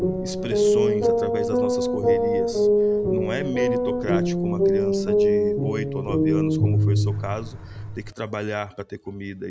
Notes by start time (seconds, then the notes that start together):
0.00 F#3
0.50 G#3
1.01 A#3
1.50 B3
2.03 A#3
2.53 G#3
3.04 F#3
3.54 B3
4.07 F3
4.58 G3
5.06 G#3
5.57 C#3
6.09 D#3
6.59 G#2